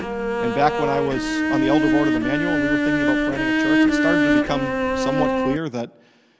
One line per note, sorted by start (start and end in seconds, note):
0.00 1.11 A#3
1.13 2.21 D#4
2.21 3.32 D4
3.35 3.88 D#4
3.88 4.44 D4
4.47 5.57 C4